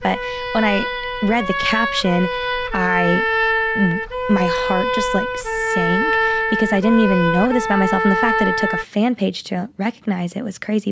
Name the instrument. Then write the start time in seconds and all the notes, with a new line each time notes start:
oboe
0.01 B4
1.38 C#5
2.03 B4
2.70 A4
4.10 B4
5.44 A4
6.82 B4
7.49 A4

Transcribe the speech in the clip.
But when I read the caption, I my heart just like sank because I didn't even know this about myself. And the fact that it took a fan page to recognize it was crazy.